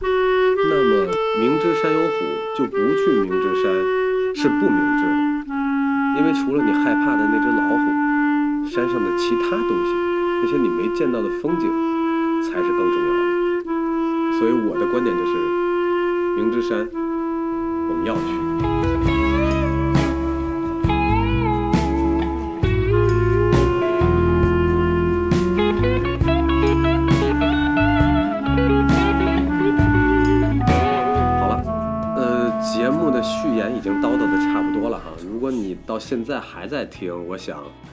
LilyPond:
\new Staff \with { instrumentName = "clarinet" } { \time 4/4 \tempo 4 = 55 fis'8 g'8 a'4. g'8 fis'4 | d'4 cis'4 d'2 | f'2~ f'8 e'4 f'8~ | f'8 e'4 f'2 e'8~ |
e'1~ | e'4 f'2. | e'4 d'4 cis'4 d'4 | b4 a2 d'4 | }